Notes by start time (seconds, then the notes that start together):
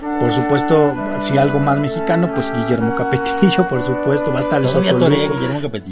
0.00 D4 A4 F#5
0.93 G3 B4 E5
1.84 A3 C#4 A4
2.31 G4
2.77 A#3 F#4 F#5
3.71 B3 D4 D5
4.16 B4
4.61 F#3 G4 C#5
5.07 F#4 A#4
5.34 E4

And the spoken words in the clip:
por supuesto, si algo más mexicano, pues Guillermo Capetillo, por supuesto, va a estar el Todavía Sotoluco. torea Guillermo Capetillo.